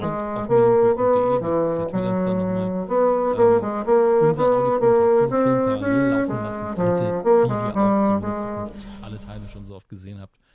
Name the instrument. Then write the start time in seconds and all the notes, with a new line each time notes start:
bassoon
0.00 G#3
0.48 A#3
0.95 B3
1.40 E3
1.92 F#3
2.87 B3
3.36 A#3
3.60 G#3
3.85 A#3
4.36 B3
4.80 A#3
5.30 C4
5.80 C#4
6.27 G#3
6.75 F3
7.23 A#3
7.47 G#3
7.74 G3
8.21 G#3